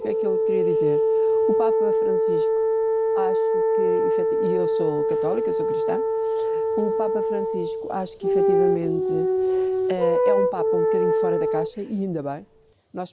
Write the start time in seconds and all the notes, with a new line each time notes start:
0.00 A4
8.21 G4
8.81 F#4
9.97 B4
10.55 A4